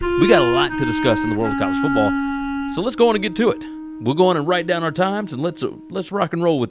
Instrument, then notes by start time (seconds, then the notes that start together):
clarinet
0.01 F4
0.68 D#4
1.40 C#4
2.79 D#4